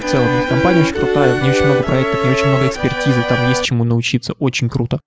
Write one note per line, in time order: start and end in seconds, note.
0.00 0.47 B3
0.00 0.48 D4
0.00 0.91 B4
0.00 0.91 G5
0.47 0.92 C#4
0.47 0.93 E4
0.92 1.83 D4
0.92 1.39 F#4
0.92 1.37 A4
0.92 1.82 F#5
1.39 1.84 G4
1.39 1.86 B4
1.82 2.73 C#4
1.82 2.74 A4
1.82 2.76 C#5
1.82 2.73 E5
2.73 3.65 B3
2.73 3.65 B4
2.73 3.65 D5
2.73 3.64 G5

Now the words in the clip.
в целом есть. Компания очень крутая, в ней очень много проектов, в ней очень много экспертизы, там есть чему научиться, очень круто.